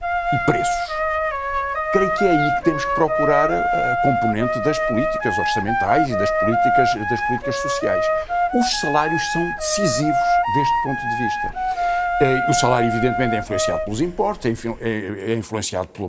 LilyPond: \new Staff \with { instrumentName = "flute" } { \time 4/4 \tempo 4 = 138 f''2 dis''4 cis''4 | dis''4 f''4 cis''4 dis''4 | f''2 dis''2 | gis''4 g''8 f''8 dis''4 f''4 |
gis''4 cis''4 dis''4 f''8 fis''8 | gis''2 dis''4 f''4 | ais''4 gis''4. fis''8 f''4~ | f''2. dis''4 | }